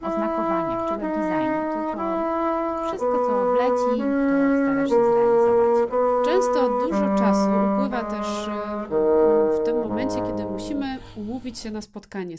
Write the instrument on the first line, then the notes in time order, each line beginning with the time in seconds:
bassoon
0.00 E4
1.01 D#4
1.97 E4
2.98 B3
3.97 C#4
4.88 A#3
5.89 B3
6.90 G3
7.89 G#3
8.89 D#3
9.86 G#2